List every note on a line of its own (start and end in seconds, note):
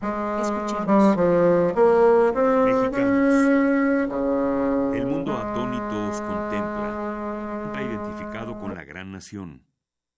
0.02 0.86 G#3
0.86 1.15 G3
1.15 1.73 F3
1.74 2.33 A#3
2.34 2.91 C4
2.91 4.08 C#4
4.08 5.25 C#3
5.25 8.74 G#3